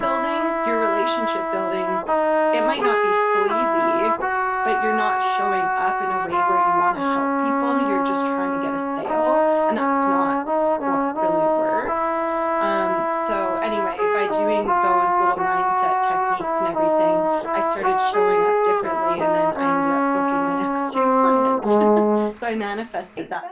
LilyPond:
\new Staff \with { instrumentName = "trombone" } { \time 4/4 \tempo 4 = 86 e'2. dis'4 | gis'4 e'4 fis'2~ | fis'4 f'4 cis'2~ | cis'4 dis'4 cis'4 dis'8 cis'8 |
dis'4 e'2. | gis'8 dis'8 f'4 fis'4. e'8 | dis'4 e'8 fis'8 gis'4 e'8 dis'8 | cis'2 c'4 gis4 | }